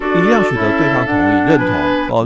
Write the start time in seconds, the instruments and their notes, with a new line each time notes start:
0.00 bassoon D4, clarinet F#4, oboe A4, flute D5
0.52 bassoon C#4, clarinet E4, flute E5
1.06 bassoon D4, clarinet D4, flute F#5
1.56 bassoon B3, oboe B4, flute G#5